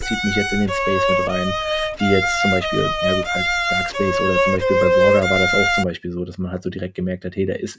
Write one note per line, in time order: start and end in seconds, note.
0.02 0.67 F#5
0.67 1.29 C#5
1.29 1.94 D#5
1.99 2.61 F5
2.61 3.24 D#5
3.24 3.90 F5
3.93 4.58 C#5
4.59 5.21 C5
5.21 5.84 F5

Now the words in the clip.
zieht mich jetzt in den Space mit rein. Wie jetzt zum Beispiel, ja gut, halt Dark Space oder zum Beispiel bei Vorga war das auch zum Beispiel so, dass man halt so direkt gemerkt hat, hey, da ist